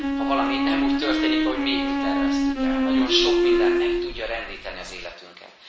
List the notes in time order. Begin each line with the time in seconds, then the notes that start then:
0.00 C#4
1.00 D#4
1.55 C#4
2.55 C4
3.07 F4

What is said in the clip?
ha valami nem úgy történik, ahogy mi, mi terveztük el. Nagyon sok minden meg tudja rendíteni az életünket.